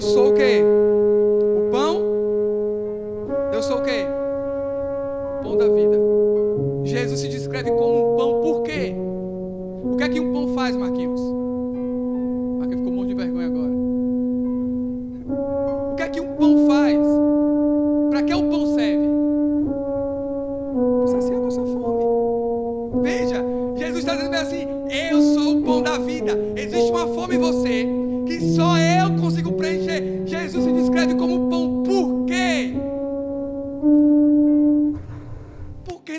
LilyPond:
\new Staff \with { instrumentName = "tuba" } { \time 4/4 \tempo 4 = 55 gis2. cis'4~ | cis'4 gis4 cis4 ais4 | fis4 b2.~ | b2 cis'4 d'4~ |
d'2 cis'4 b4 | ais4 b4 cis'4 d'8 b8 | gis8 ais8 b4 e4 fis4 | b2 cis'4 d'4 | }